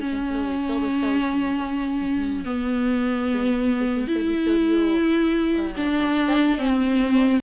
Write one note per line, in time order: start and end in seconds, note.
0.00 2.44 C#4
2.44 4.07 B3
4.07 5.72 E4
5.76 6.58 D4
6.58 7.40 C4